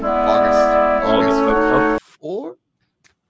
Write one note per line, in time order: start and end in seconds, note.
0.00 1.00 G#3
0.00 1.03 B3
0.00 1.48 E4
0.00 1.00 D5
1.00 1.98 A3
1.00 1.51 C#4
1.00 1.98 C#5
1.48 1.98 D#4
1.48 1.97 F#4